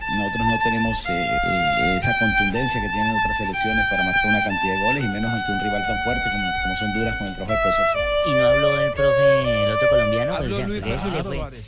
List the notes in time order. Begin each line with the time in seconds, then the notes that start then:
0.00 A5
1.04 F5
2.02 G5
2.53 A5
3.53 G5
4.49 A5
4.99 F#5
7.48 E5
7.94 D5
8.96 C#5
9.44 D5